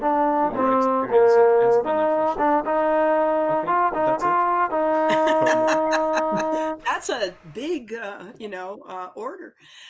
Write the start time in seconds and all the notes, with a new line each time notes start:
0.00 D4
0.55 C4
1.10 A#3
1.84 D#4
2.38 D4
2.65 D#4
3.66 F4
3.93 D#4
4.20 F4
4.70 D#4